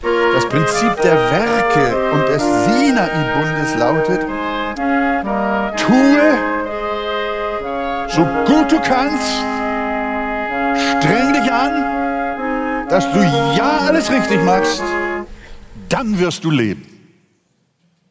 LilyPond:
<<
  \new Staff \with { instrumentName = "flute" } { \time 4/4 \tempo 4 = 126 cis''4 dis''8 f''8 g''4 f''4 | dis''4 f''4 g''2~ | g''4 gis''4 f''4 dis''4~ | dis''4 c''4 dis''2 |
f''2. dis''4~ | dis''2 f''2~ | f''2 gis''4 f''4~ | f''4 dis''4 cis''2 | }
  \new Staff \with { instrumentName = "oboe" } { \time 4/4 ais'4 c''8 d''8 dis''4 d''4 | c''4 ais'2.~ | ais'4 c''4 gis'4 ais'4 | gis'2 c''2 |
cis''4 gis'2.~ | gis'1~ | gis'1 | ais'4. gis'4 g'8 gis'4 | }
  \new Staff \with { instrumentName = "clarinet" } { \time 4/4 f'4 gis'4 ais'4. gis'8 | g'4 f'4 dis'2~ | dis'2 cis'4 ais4 | dis'2 gis'2~ |
gis'4 cis'2 c'4~ | c'2 cis'2~ | cis'2 dis'4 cis'4~ | cis'4. c'8 cis'8 dis'8 f'4 | }
  \new Staff \with { instrumentName = "bassoon" } { \time 4/4 ais4 gis4 dis4 ais4 | c'4 d'4 dis'2 | dis4 gis4 cis'4 g4 | gis1 |
cis4 f8 dis8 cis4 gis4~ | gis2 cis2~ | cis4 cis'4 c'4 cis'8 c'8 | ais8 gis8 fis8 gis8 ais4 gis4 | }
>>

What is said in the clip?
Das Prinzip der Werke und des Sinai-Bundes lautet, tue so gut du kannst, streng dich an, dass du ja alles richtig machst, dann wirst du leben.